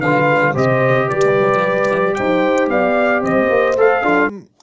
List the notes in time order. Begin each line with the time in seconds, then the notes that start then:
0.00 D3 F4 B4 F5
0.53 C3 G4 C5 D#5
1.07 G3 B4 D5
2.14 D#4 C5 G5
2.68 B3 D5 F5
3.20 C4 C5 D#5
3.49 A#3
3.76 A3 A4 F5
4.02 D4 F4 A4